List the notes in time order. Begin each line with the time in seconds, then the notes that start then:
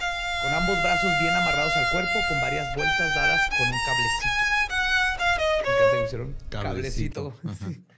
0.00 F5
2.78 G5
3.50 G#5
3.72 A#5
4.21 G#5
4.69 F#5
5.19 F5
5.38 D#5
5.64 C#5